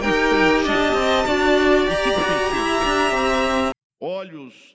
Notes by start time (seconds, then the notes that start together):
0.00 D#4 G4 A#4 G5
0.64 D4 D#5 A5
0.93 C4
1.25 D4 F#4 D5
1.86 G4 A#5
2.22 F#4
2.51 E4 E5
2.84 D4
3.11 C4